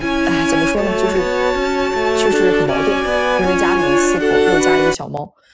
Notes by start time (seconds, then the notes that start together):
0.00 C#4 E4 C#5 G#5
0.75 A3 F#4 A5
1.16 B3
1.54 C#4
1.94 A3
2.30 D4 A4
2.67 C#4 D5 G#5
3.05 B3
3.44 C#4 F4 C#5
3.80 D4
4.19 F#4 A4 F#5
4.59 B4